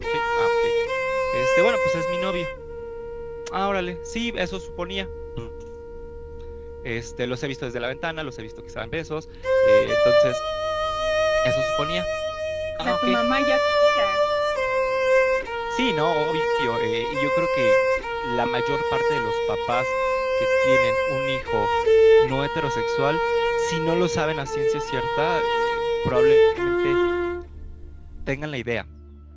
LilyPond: \new Staff \with { instrumentName = "violin" } { \time 4/4 \tempo 4 = 70 ais'4 c''2 ais'4~ | ais'1~ | ais'2. c''8 d''8 | dis''2. d''4~ |
d''4 c''4 ais'2 | c''4 ais'2 c''4~ | c''4 ais'8 a'8 ais'2~ | ais'8 a'8 ais'4. a'8 f'4 | }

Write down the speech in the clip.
Sí, ah, ok. Este, bueno, pues es mi novio. Ah, órale, sí, eso suponía. Este, los he visto desde la ventana, los he visto que estaban besos, eh, entonces, eso suponía. O sea, Ah, tu mamá ya sabía. Sí, no, obvio. eh, y yo creo que la mayor parte de los papás que tienen un hijo no heterosexual, si no lo saben a ciencia cierta, eh, probablemente tengan la idea.